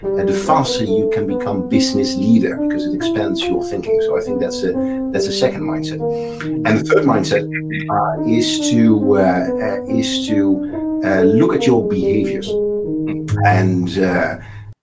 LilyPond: \new Staff \with { instrumentName = "tuba" } { \time 4/4 \tempo 4 = 140 g4 c'8 b8 a4 b4 | c'2 d'4 e'4 | f'4 a4 b4 c'4 | g4 dis4 ais4 dis4~ |
dis2. dis'4 | d'4 c'4 b4 c'4 | d'4 dis'4 a4 ais8 gis8 | g4 gis4 dis4 gis,4 | }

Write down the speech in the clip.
uh, the faster you can become business leader because it expands your thinking. So I think that's a that's the second mindset. Mm-hmm. And the third mindset uh, is to uh, uh is to uh, look at your behaviors, mm. and uh,